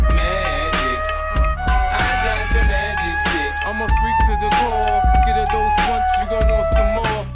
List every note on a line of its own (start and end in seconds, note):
0.02 1.56 D#5
1.56 2.34 F#5
2.35 3.89 G#5
3.89 4.28 A5
4.28 4.67 G#5
4.69 5.45 F#5
5.45 5.84 G#5
5.84 6.23 F#5
6.26 7.00 E5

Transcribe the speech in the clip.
Magic. I got the magic stick. I'm a freak to the core. Get a dose once, you gon' want some more.